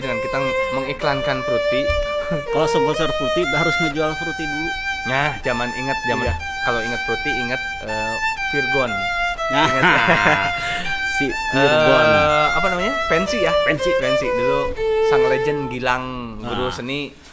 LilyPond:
\new Staff \with { instrumentName = "violin" } { \time 4/4 \tempo 4 = 122 c''2 d''2~ | d''4 ais'4 dis''4 f''4 | g''2. a''4~ | a''4 g''2. |
a''4 g''4 f''4 e''4 | f''2 g''4 a''4 | g''4 f''4 e''4 d''4 | c''8 d''8 b'4 a'2 | }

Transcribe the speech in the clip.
dengan kita mengiklankan Pruti kalau sponsor fruity harus ngejual fruity dulu nah zaman ingat zaman Iya. kalau ingat Pruti ingat eh, Virgon Nah, Ingat ya? si Virgon Eh, apa namanya? Pensi ya? Pensi. Pensi dulu sang legend Gilang guru Ah. seni